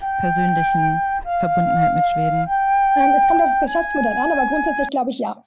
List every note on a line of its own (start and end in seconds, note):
0.00 1.22 G5
1.24 2.45 F5
2.45 3.66 G5
3.66 4.88 G#5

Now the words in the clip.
persönlichen Verbundenheit mit Schweden? Ähm, es kommt auf das Geschäftsmodell an, aber grundsätzlich glaube ich ja.